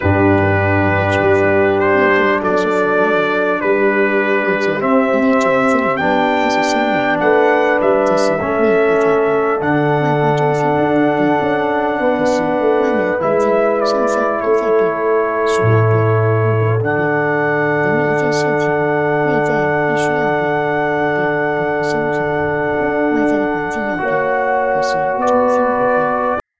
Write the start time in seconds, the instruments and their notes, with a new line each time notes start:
0.00 tuba G2, trombone D4, horn G4, trumpet B4
1.21 tuba G3
1.79 trumpet C5
2.41 tuba F#3, horn A4, trumpet D5
3.60 tuba G3, horn G4, trumpet B4
4.79 trombone C4, tuba C4, trumpet E5
5.96 tuba B3, trombone D4, trumpet G5
7.20 tuba A3, horn B4, trumpet F#5
7.81 tuba G3, trumpet E5
8.39 tuba A3, trombone C#4, horn A4
9.60 tuba D3, trombone D4, trumpet F#5
10.78 tuba D4
11.40 tuba C#4
11.99 tuba B3, horn B4
12.59 tuba A3
13.19 tuba G#3, trombone E4, trumpet E5
13.80 trumpet D5
14.40 tuba A3, horn A4, trumpet C#5
15.61 tuba A2
16.80 tuba D3, trombone D4, trumpet F#5
22.79 tuba D4
23.98 tuba A#3, trombone F#4, horn C#5
25.17 tuba B3, horn B4, trumpet D5